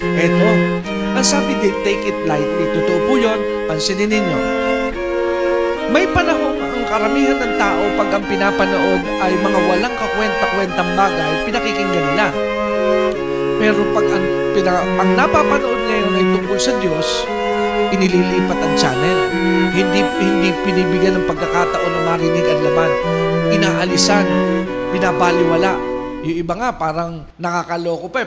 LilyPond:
<<
  \new Staff \with { instrumentName = "violin" } { \time 4/4 \tempo 4 = 73 c''4 dis''4 c''2~ | c''4 f''4 cis''4 dis''4 | f''2 g''4 gis''4 | g''4 gis''4 f''4 dis''4 |
cis''1 | dis''4 f''4 fis''2~ | fis''2 e''4 d''8 cis''8 | d''4 cis''4 b'2 | }
  \new Staff \with { instrumentName = "violin" } { \time 4/4 gis'4 ais'4. gis'4.~ | gis'4 c''4 ais'4. gis'8~ | gis'2 ais'4 c''4 | cis''4 dis''4 cis''4 c''4 |
gis'2 ais'8 b'8 cis''4 | b'2 ais'8 b'8 cis''8 ais'8 | b'2 cis''4 b'4~ | b'4 ais'4 fis'2 | }
  \new Staff \with { instrumentName = "viola" } { \time 4/4 f'4 dis'2.~ | dis'4 c'4 f'4 dis'4 | cis'4 dis'4 cis'4 dis'4 | ais'4 gis'2~ gis'8 fis'8 |
f'2 fis'2~ | fis'4 gis'4 cis'4 fis'8 e'8 | d'8 e'8 fis'4 g'8 fis'4. | g'8 e'8 cis'8 d'16 e'16 d'2 | }
  \new Staff \with { instrumentName = "cello" } { \time 4/4 f4 g4 gis2~ | gis4 a4 ais4 c'4 | cis'4 c'4 ais4 gis4 | ais4 c'4 cis'4 gis4 |
cis2 fis8 gis8 ais8 fis8 | b8 ais8 gis4 fis8 gis8 ais8 fis8 | b8 cis'8 d'4 ais4 b4 | e4 fis4 b,2 | }
>>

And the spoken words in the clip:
Ito, ang sabi, they take it lightly. Totoo po yun, pansinin ninyo. May panahong ang karamihan ng tao pag ang pinapanood ay mga walang kakwenta-kwentang bagay, pinakikinggan nila. Pero pag ang, pina, ang napapanood ngayon ay tungkol sa Diyos, inililipat ang channel. Hindi, hindi pinibigyan ng pagkakataon na marinig ang laman. Inaalisan, binabaliwala. Yung iba nga, parang nakakaloko pa eh.